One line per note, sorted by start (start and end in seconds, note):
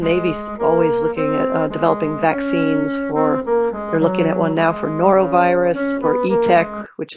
0.01 0.58 G#3
0.58 1.15 A#3
1.15 1.69 C4
1.69 2.26 G#3
2.29 3.14 C#4
3.14 3.42 C4
3.45 3.71 A#3
3.71 3.99 G#3
3.99 4.55 F#3
4.55 5.12 G#3
5.14 5.71 C#3
5.73 6.01 C#4
6.01 6.28 B3
6.28 6.55 A#3
6.55 6.83 G#3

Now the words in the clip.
Navy's always looking at uh, developing vaccines for, they're looking at one now for norovirus, for ETEC, which